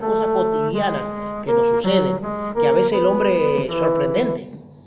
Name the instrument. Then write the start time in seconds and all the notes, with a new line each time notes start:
bassoon
0.00 A3
0.72 G#3
1.46 A#3
1.83 F#3
2.22 G#3
2.54 A#3
2.90 B3
3.68 E3